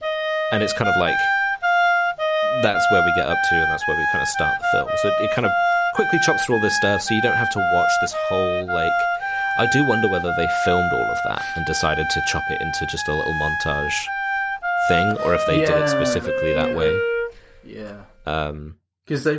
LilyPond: \new Staff \with { instrumentName = "clarinet" } { \time 4/4 \tempo 4 = 111 dis''4. f''8 g''4 f''4 | dis''4 f''4 g''4 gis''4 | g''8 f''8 dis''4 f''4 g''4 | gis''4 g''4 f''4 dis''4 |
f''4 g''2 f''4~ | f''4 g''2. | gis''2 g''4 f''4 | dis''4 d''4 c''4 ais'4 | }